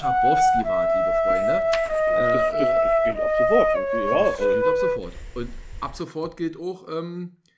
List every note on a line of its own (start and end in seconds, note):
0.00 0.62 F#5
0.63 1.88 E5
1.88 2.51 D#5
2.51 3.13 E5
3.14 3.74 D#5
3.74 4.36 C#5
4.39 5.01 B4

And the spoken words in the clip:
Schabowski war es, liebe Freunde. Das, das, das gilt ab sofort. Ja, Das also, gilt ab sofort. Und ab sofort gilt auch, ähm,